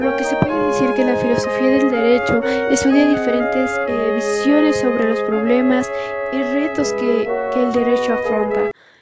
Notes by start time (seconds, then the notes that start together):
0.00 A#3 C#4 C#5 G5
0.23 D#4
0.48 G#3 F4 G#5
0.96 D#4 C5
1.43 G#4 D#5
1.92 C#4 C#5 F5
2.40 C4 A#4 F#5
2.67 A#3
2.89 C4 G#4 D#5 G#5
3.13 F#5
3.39 C#4 F5
3.64 C#5
3.86 G#3 D#5
4.37 C5
5.31 C#4 C#5 F5
5.45 E5
6.77 G#3 B4
7.24 A#3 F#4 C#5
7.72 B3 B4 D#5
8.22 A#3 G#4
8.46 G#3 E5